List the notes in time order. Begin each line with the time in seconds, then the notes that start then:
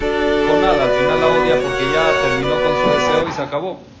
0.00 D4 F#4 A4 D5
0.80 B3 B4
1.59 A#3 C#5 F#5
2.42 B3 B4 D5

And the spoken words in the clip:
con nada, al final la odia porque ya terminó con su deseo y se acabó.